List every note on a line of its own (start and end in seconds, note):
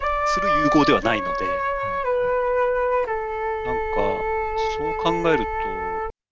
0.00 1.02 D5
1.03 2.04 C#5
2.04 3.06 B4
3.06 6.10 A4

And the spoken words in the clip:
する融合ではないので、はいはい。なんか、そう考えると、